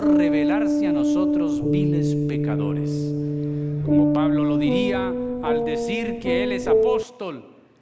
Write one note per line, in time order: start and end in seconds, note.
0.00 1.60 D4
1.61 3.81 D3
3.87 4.65 D4
4.65 5.44 B3
5.44 6.24 A#3
6.24 6.64 B3
6.66 7.03 A3